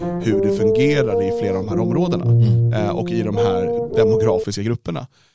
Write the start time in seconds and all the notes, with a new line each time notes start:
0.00 F3
0.30 G3
0.58 A3
1.09 A#3
1.69 F3
2.22 A#2
2.76 F3
3.34 A#3
3.92 A3